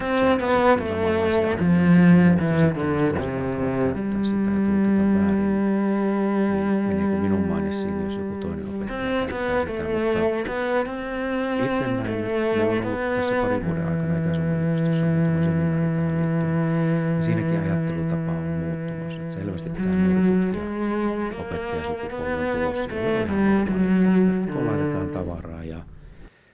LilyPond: \new Staff \with { instrumentName = "cello" } { \time 4/4 \tempo 4 = 76 c'8 b8 a4 f4 e8 d8 | c4 g2.~ | g2.~ g16 c'8 b16~ | b16 a4 b8 c'4. a8.~ |
a16 b4 e2~ e8.~ | e1~ | e4 fis4 gis4 ais4 | b4 a8 g8 fis4 d4 | }